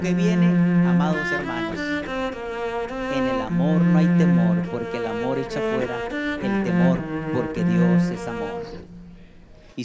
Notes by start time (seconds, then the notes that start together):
0.00 F3
1.13 F4
1.44 E4
1.75 D4
2.06 C4
2.32 A#3
2.89 C4
3.48 F3
4.64 A#3
5.50 A3
5.84 A#3
6.10 D4
6.41 G3
6.66 F3
6.97 D#3
7.56 F3
8.14 A#3